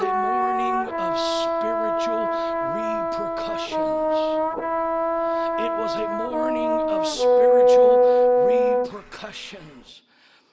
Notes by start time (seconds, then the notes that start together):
0.00 F#4
0.87 E4
3.70 D#4
4.58 E4
6.30 D#4
7.15 B3